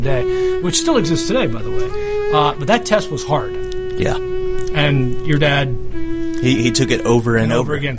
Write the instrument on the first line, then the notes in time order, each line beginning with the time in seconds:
viola
0.03 F#4
0.62 E4
1.60 F#4
1.89 G#4
2.54 F#4
5.92 E4